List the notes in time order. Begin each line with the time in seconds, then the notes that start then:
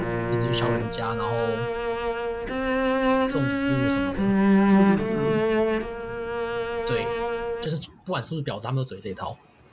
0.00 A#2
0.81 A#3
2.48 C4
3.30 C#4
4.17 G3
4.98 A3
5.81 A#3